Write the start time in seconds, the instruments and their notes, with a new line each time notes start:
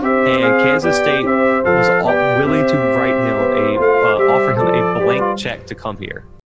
0.00 tuba C4, trombone G4, horn C5, trumpet E5
0.41 trombone G#4, trumpet F5
0.80 tuba B3, trombone G4, horn D5, trumpet G5
1.23 tuba C4, horn C5, trumpet E5
1.64 tuba F3, trombone A4, trumpet F5
2.02 tuba B3, trombone G4, horn D5, trumpet G5
2.44 tuba C4, horn C5, trumpet E5
3.37 tuba B3
3.74 tuba A3, trombone F4
3.81 trumpet F5
4.15 tuba G3, trombone G4, trumpet E5
4.55 tuba F3, trombone A4, trumpet D5
4.98 tuba G3, trombone G4, horn B4
5.18 trombone F4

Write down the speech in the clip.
and Kansas State was all, willing to write him a uh, offer him a blank check to come here.